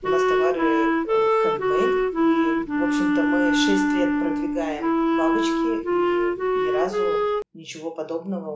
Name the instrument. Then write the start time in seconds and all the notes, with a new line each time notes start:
clarinet
0.02 F#4
0.54 E4
1.06 A4
1.59 F#4
2.12 E4
2.66 D4
4.78 E4
5.83 F4
6.36 F#4
6.89 G#4